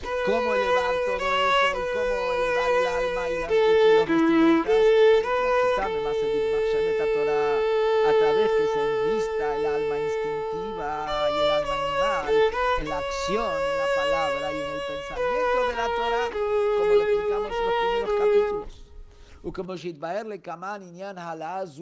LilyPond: \new Staff \with { instrumentName = "violin" } { \time 4/4 \tempo 4 = 103 b'2 cis''4 b'4~ | b'2 a'4 e'4 | a'4 b'4 a'2~ | a'1~ |
a'2. d''4 | cis''4 a'8 b'8 cis''2~ | cis''2 b'4 ais'4 | gis'2 ais'4 gis'4 | }